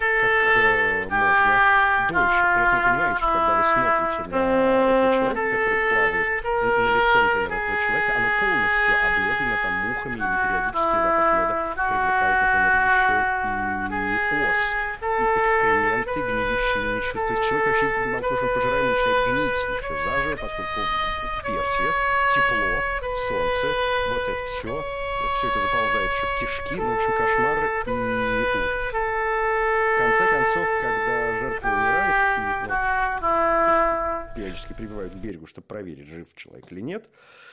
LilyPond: \new Staff \with { instrumentName = "oboe" } { \time 4/4 \tempo 4 = 56 a'4 g'4 f'4 e'4 | c'4 a'4 ais'4 gis'4~ | gis'4. fis'8 e'4 fis'4~ | fis'4 gis'4 a'4 b'4 |
a'4 b'4. cis''8 dis''4 | cis''4. b'4. cis''4~ | cis''4 a'4 b'4 a'4~ | a'4. g'4 fis'8 e'4 | }